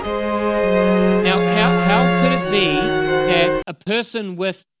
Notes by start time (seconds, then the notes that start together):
0.00 G#3 G#4 C5 D#5
0.62 F#3
1.23 F3 C#5 F5
2.41 D#3 F#4 F#5
3.06 C5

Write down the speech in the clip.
Now, how, how could it be that a person with